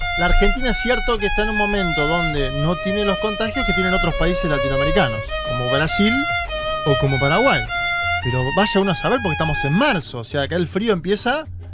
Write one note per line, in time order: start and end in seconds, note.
0.00 0.58 F5
0.58 1.17 F#5
1.19 1.76 G#5
1.76 2.35 F5
2.37 3.53 D#5
3.53 4.10 F5
4.10 5.27 C#5
5.28 5.86 D#5
5.88 6.47 F5
6.49 7.07 D#5
7.07 7.66 F#5
7.68 8.22 F5
8.22 8.80 A#5
8.82 10.00 G#5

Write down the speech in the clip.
La Argentina es cierto que está en un momento donde no tiene los contagios que tienen otros países latinoamericanos, como Brasil o como Paraguay. Pero vaya uno a saber porque estamos en marzo, o sea, acá el frío empieza